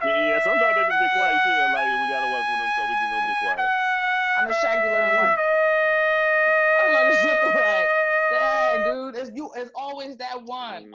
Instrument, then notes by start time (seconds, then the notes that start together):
trumpet
0.00 E5
0.90 F#5
1.76 G#5
3.57 F#5
4.49 E5
5.36 D#5